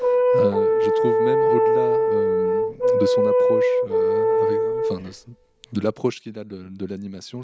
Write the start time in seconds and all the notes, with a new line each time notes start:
0.00 B4
0.53 A4
2.80 B4
3.90 A4